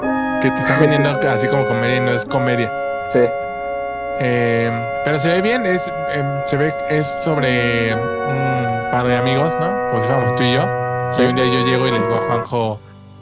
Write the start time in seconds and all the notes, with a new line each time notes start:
0.00 C4 D#4 D#5 G#5
1.11 G#3 G#4 C5 F#5
2.25 C#4 C#5 F5
7.37 B3
7.88 A#3 F#4 F#5
9.05 B3 B4 D#5
10.21 B2
11.30 F#3 A#4 C#5
11.90 E4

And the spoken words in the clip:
que te están vendiendo así como comedia y no es comedia. Sí. Eh, pero se ve bien, es, eh, se ve, es sobre un par de amigos, ¿no? Como si fuéramos tú y yo. Sí. Y un día yo llego y le digo a Juanjo,